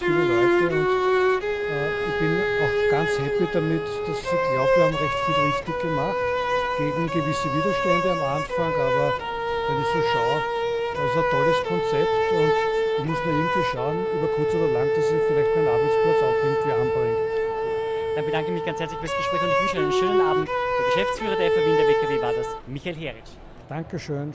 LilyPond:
\new Staff \with { instrumentName = "violin" } { \time 4/4 \tempo 4 = 85 f'4 fis'4 gis'2~ | gis'2 c''4 cis''4 | b'2 cis''2 | b'4 ais'2~ ais'8 b'8~ |
b'8 a'2 b'4 a'8~ | a'1~ | a'2. cis''4 | fis'4 b'4 a'2 | }